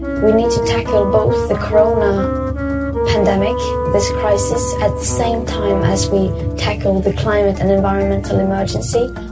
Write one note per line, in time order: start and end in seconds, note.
0.00 0.41 C#4
0.41 0.83 A#3
0.84 1.26 B3
1.27 1.48 A#3
1.49 1.70 G#3
1.70 2.12 A#3
2.15 2.53 C4
2.53 2.93 C#4
2.93 3.35 A#3
3.36 5.05 B3
5.05 5.47 B2
5.47 6.74 E3